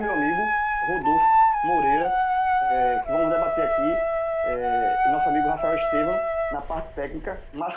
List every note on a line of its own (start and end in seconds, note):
0.00 1.02 G#5
1.02 1.53 A5
1.53 2.02 G#5
2.02 3.04 F#5
3.04 4.57 E5
4.57 5.56 F#5
5.56 6.58 E5